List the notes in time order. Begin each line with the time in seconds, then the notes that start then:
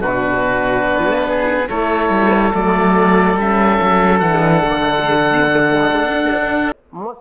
0.00 B2 D4 F#4 B4
0.83 B3
1.27 G#4
1.68 A3 E4 A4 C#5
2.09 G3
2.52 F#3 A3 D5
3.36 G3 C#4 E5
3.81 F#3
4.19 E3 D4 F#5
4.65 D3
5.91 D4